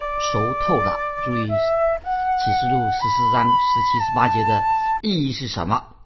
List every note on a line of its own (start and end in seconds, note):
0.00 1.46 D5
1.49 1.99 E5
2.03 3.00 F#5
3.00 3.99 B5
3.99 4.99 A5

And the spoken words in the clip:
熟透了。”注意启示录十四章十七、十八节的意义是什么？